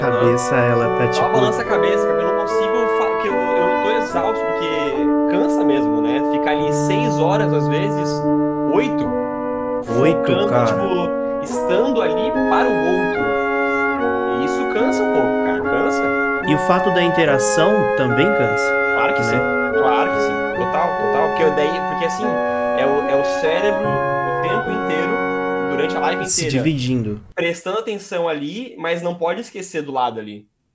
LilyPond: <<
  \new Staff \with { instrumentName = "trumpet" } { \time 4/4 \tempo 4 = 73 d''2. cis''4 | b'4 e''4 fis''2~ | fis''1~ | fis''2. gis''4 |
f''4 fis''2 f''4 | a''4 gis''4 f''2 | fis''4 a''2 gis''4~ | gis''4.~ gis''16 fis''2~ fis''16 | }
  \new Staff \with { instrumentName = "horn" } { \time 4/4 b'4 a'4 b'4 a'4 | b'4 a'2.~ | a'2. b'4 | cis''2 b'8 a'8 gis'4~ |
gis'4 fis'4 gis'2 | cis''4 c''4 cis''2~ | cis''2. d''4 | cis''4. b'8 ais'2 | }
  \new Staff \with { instrumentName = "trombone" } { \time 4/4 fis'2 e'2 | d'4 e'4 d'2~ | d'1 | cis'2 dis'2 |
cis'2 dis'4 cis'4 | fis'4 gis'2. | cis'4 fis'2.~ | fis'8 dis'8 f'4 cis'2 | }
  \new Staff \with { instrumentName = "tuba" } { \time 4/4 b4 fis4 gis4 a4 | b4 cis'4 d'2 | d2 d'4 b4 | ais2 b4 c'4 |
cis'4 ais4 c'4 cis'4 | fis4 gis4 cis'4. b8 | a8 gis8 fis8 gis8 fis4 b4 | cis'4 cis4 fis2 | }
>>